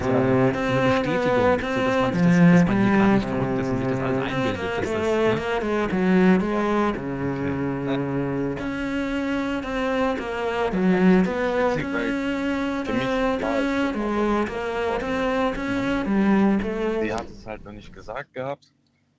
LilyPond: \new Staff \with { instrumentName = "cello" } { \time 4/4 \tempo 4 = 112 c4 c'4 b4 c'4 | f4 g4 c2 | c'8 ais8 a4 ais8 gis8 fis4 | gis4 cis2. |
cis'2 c'4 ais4 | fis4 b4 cis'2 | c'4 cis'4 gis4 ais4 | c'4 cis'4 g4 a4 | }